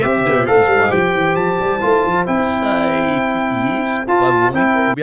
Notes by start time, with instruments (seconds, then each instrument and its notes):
0.00 tuba C4, trombone G4, horn C5, trumpet E5
0.24 tuba B3
0.46 tuba A3, trombone A4, trumpet F5
0.66 tuba G3
0.89 tuba F3, trombone G4, trumpet G5
1.13 tuba E3
1.35 tuba F3, trumpet A5
1.59 tuba G3
1.81 tuba A3, trombone F4
2.05 tuba F3
2.26 tuba C4, trombone E4, trumpet G5
4.07 tuba F4, trombone F4, trumpet A5
4.52 tuba C4, trombone E4, trumpet G5
4.74 horn A#4